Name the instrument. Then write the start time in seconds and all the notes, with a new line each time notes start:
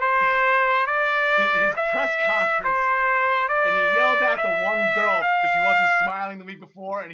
trumpet
0.00 C5
0.86 D5
1.75 E5
2.63 C5
3.48 D5
4.36 E5
5.21 F5